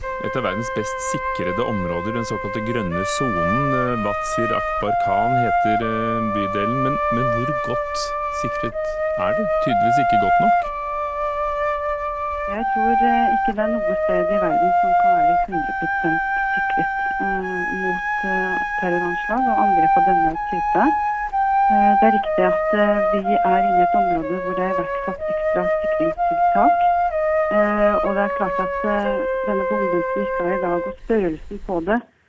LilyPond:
\new Staff \with { instrumentName = "flute" } { \time 4/4 \tempo 4 = 62 c''2. d''4 | dis''4 f''4 d''2~ | d''4 dis''4 f''4 d''4~ | d''4 g''4 dis''4 f''4 |
g''2 gis''2 | g''4 gis''4 g''4 dis''4 | f''4 cis''4 dis''4 f''4 | dis''4 cis''4 c''2 | }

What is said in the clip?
et av verdens best sikrede områder, den såkalte grønne sonen. Watsir Akbar Khan heter eh, bydelen. Men, men, hvor godt sikret er det? Tydeligvis ikke godt nok? Jeg tror eh, ikke det er noe sted i verden som kan være 100 sikret mot terroranslag og angrep av denne type. Eh, det er riktig at eh, vi er inne i et område hvor det er iverksatt ekstra sikringstiltak. Eh, og det er klart at denne bomben som gikk av i dag, og størrelsen på det,